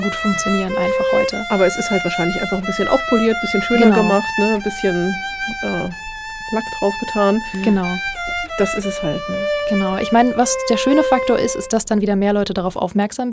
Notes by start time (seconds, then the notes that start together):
0.00 E5
0.68 C5
1.31 F5
2.63 E5
3.30 F5
3.91 A5
4.59 G5
5.91 A5
7.82 G5
8.15 F5
8.48 E5
8.82 D5
10.43 C5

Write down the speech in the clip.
gut funktionieren einfach heute. Aber es ist halt wahrscheinlich einfach ein bisschen aufpoliert, ein bisschen schöner genau. gemacht, ne? ein bisschen äh, Lack draufgetan. Genau. Das ist es halt. Ne? Genau. Ich meine, was der schöne Faktor ist, ist, dass dann wieder mehr Leute darauf aufmerksam